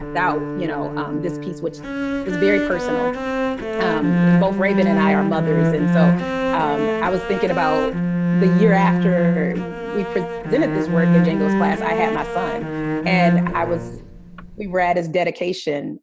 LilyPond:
\new Staff \with { instrumentName = "cello" } { \time 4/4 \tempo 4 = 138 d1~ | d16 cis'4 d'4 b4 c'8.~ | c'16 a4 f4 g4.~ g16~ | g16 e4 f4 c'4 a8.~ |
a16 ais4 c'4 f4.~ f16~ | f2 ais2 | dis4 f4 g4 a4 | ais4 dis4 f4 ais,4 | }